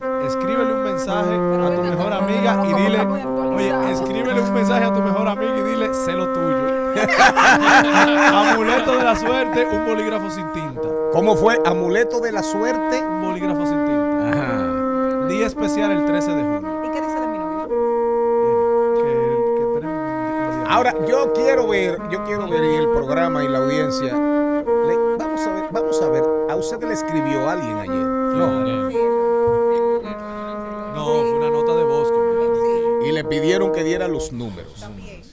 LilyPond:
\new Staff \with { instrumentName = "bassoon" } { \time 4/4 \tempo 4 = 56 c'4 f4 g4 c4 | g4 c'2 d'4 | dis'2 dis4. dis'8~ | dis'8 d'4 c'4 d'4 dis'8~ |
dis'8 ais2 dis'4 dis8~ | dis8 gis8 ais8 c'4 d'8 ais8 dis'8 | dis4 dis'4 c'4 ais4 | gis4 ais2 dis4 | }